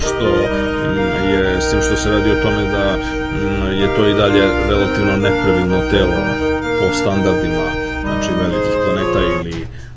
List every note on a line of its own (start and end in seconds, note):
0.00 0.22 D#3
0.00 0.22 G4
0.00 8.51 A#4
0.00 0.95 D#5
0.22 0.45 F3
0.22 0.45 F4
0.45 0.70 G3
0.45 1.16 D#4
0.70 0.94 G#3
0.94 1.41 A#3
0.94 1.43 F5
1.17 1.41 D4
1.41 3.75 D#3
1.41 3.77 D#4
1.41 3.79 G5
3.75 4.22 D#4
3.75 4.24 G4
3.75 4.02 F5
4.02 4.25 D#5
4.25 4.72 D4
4.25 4.72 F4
4.25 4.72 F5
4.72 5.19 C4
4.72 5.19 D#4
4.72 5.19 G5
5.19 5.67 A#3
5.19 5.66 D4
5.19 5.66 F5
5.68 5.91 D#3
5.68 6.83 D#4
5.68 6.61 G5
5.91 6.13 F3
6.13 6.36 G3
6.38 6.62 D#3
6.61 7.08 A#3
6.61 7.08 F5
6.83 7.07 D4
7.08 8.02 D#3
7.08 8.95 D#4
7.08 8.04 G5
8.02 8.49 G3
8.02 8.50 D#5
8.50 8.97 G#3
8.50 9.42 G#4
8.50 8.97 C5
8.95 9.42 F3
8.95 9.42 F4
8.95 9.42 C#5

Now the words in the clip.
što mm, je s tim što se radi o tome da mm, je to i dalje relativno nepravilno telo po standardima znači velikih planeta ili